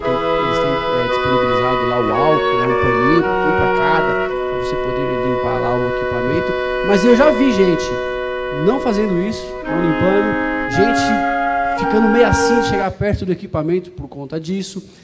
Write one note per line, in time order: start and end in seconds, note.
0.00 1.06 E3
0.00 1.04 G#4
0.00 2.13 B4
0.00 1.07 E5
1.06 2.13 B3
1.06 9.62 F#4
1.06 2.14 D#5
2.13 3.22 A#3
2.13 2.67 C#5
2.13 3.18 C#5
2.69 3.21 D5
3.18 4.29 F#3
3.18 4.29 A#4
3.18 3.72 F#5
3.76 4.29 E5
4.29 9.63 B3
4.29 9.65 B4
4.29 10.71 D#5
9.62 10.70 C4
9.62 10.69 D#4
9.62 11.76 G#4
10.69 12.83 C#4
10.69 11.79 C#4
10.69 11.79 F5
11.76 12.83 A#3
11.76 12.83 A#4
11.76 12.83 G5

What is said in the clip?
Tem, eles têm é, disponibilizado lá o álcool, né, um paninho, um para cada, para você poder limpar lá o equipamento. Mas eu já vi gente não fazendo isso, não limpando, gente ficando meio assim de chegar perto do equipamento por conta disso,